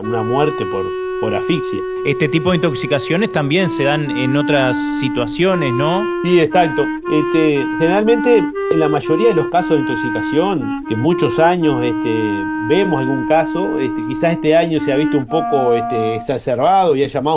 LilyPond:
\new Staff \with { instrumentName = "clarinet" } { \time 4/4 \tempo 4 = 118 fis'1~ | fis'2. e'4 | d'2~ d'8. f'4~ f'16~ | f'8. dis'4 f'4 dis'4 d'16~ |
d'8. g'4 f'4 dis'4~ dis'16~ | dis'8. cis'8 dis'8 f'4 dis'4~ dis'16~ | dis'1~ | dis'4 d'4 ais2 | }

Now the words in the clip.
una muerte por, por asfixia. Este tipo de intoxicaciones también se dan en otras situaciones, ¿no? Sí, exacto. Este, generalmente En la mayoría de los casos de intoxicación, que muchos años este, vemos algún caso, este, quizás este año se ha visto un poco este, exacerbado y ha llamado